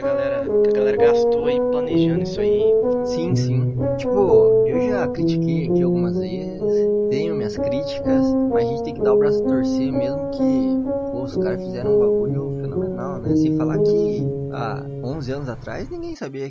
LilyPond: \new Staff \with { instrumentName = "tuba" } { \time 4/4 \tempo 4 = 127 cis'4 gis4 ais4 b4 | e8 fis8 gis8 a8 b4 b,4 | cis'8 b8 a4 b4 e4 | f4 fis4 gis2 |
cis'4 c'4 ais4 gis4 | c'4 cis'4 c'4 cis'4 | fis4 gis4 cis4 fis4 | dis4 gis4 cis2 | }